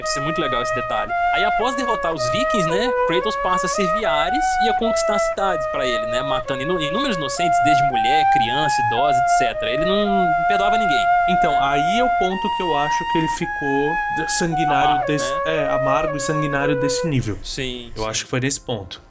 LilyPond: \new Staff \with { instrumentName = "flute" } { \time 4/4 \tempo 4 = 112 dis''2 f''4 cis''4 | dis''4 b'4 cis''4 dis''8 e''8 | fis''4 e''4 dis''2 | cis''4.~ cis''16 f''4 g''4 gis''16~ |
gis''8. f''4 dis''4 f''4~ f''16~ | f''2. ais''4~ | ais''4 gis''2 fis''4 | cis''4 dis''4 cis''4 b'4 | }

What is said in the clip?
Isso é muito legal esse detalhe. Aí, após derrotar os vikings, né, Kratos passa a servir Ares e a conquistar cidades pra ele, né, matando inúmeros inocentes, desde mulher, criança, idosa, etc. Ele não perdoava ninguém. Então, aí é o ponto que eu acho que ele ficou sanguinário Amargo, desse. né? É, amargo e sanguinário desse nível. Sim. Eu acho que foi nesse ponto.